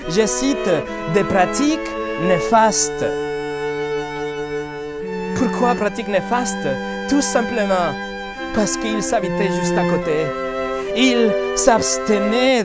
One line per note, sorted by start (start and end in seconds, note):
0.00 0.44 B3
0.00 0.84 F#4
0.00 1.67 B4
0.00 0.83 D#5
0.44 0.86 A3
0.86 1.67 G#3
0.86 2.52 E4
0.86 1.69 E5
1.67 2.50 A3
1.67 5.84 A4
1.67 2.52 C#5
2.52 5.00 D3
2.52 8.35 D4
2.52 5.02 F#5
5.00 5.84 F#3
5.00 5.87 A5
5.84 8.34 G3
5.84 8.35 B4
5.84 9.20 G5
8.34 9.17 C4
8.34 9.20 E4
8.34 10.85 C5
9.20 10.03 F3
9.20 10.03 F4
9.20 10.01 A5
10.01 10.86 C4
10.01 12.50 G4
10.01 10.84 E5
10.85 11.69 B3
10.85 11.68 D5
10.85 11.67 D5
11.67 12.50 C4
11.67 12.50 C5
11.67 12.50 E5